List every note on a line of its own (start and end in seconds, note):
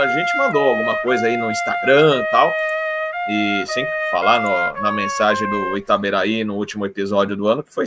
0.00 0.53 F5
0.53 1.05 D#5
1.06 2.10 F5
2.10 3.12 D#5
3.12 3.65 F5
3.67 4.20 D#5
4.21 4.74 F5
4.74 5.27 C#5
5.28 5.81 C5